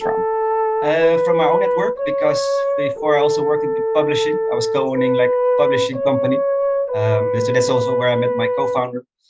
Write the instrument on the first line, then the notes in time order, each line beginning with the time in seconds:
horn
0.00 A4
0.99 B4
1.96 C#5
2.96 A4
4.93 B4
5.92 C#5
6.88 B4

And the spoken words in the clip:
from? Uh, from my own network, because before I also worked in publishing, I was co-owning like publishing company. Um, so that's also where I met my co-founder.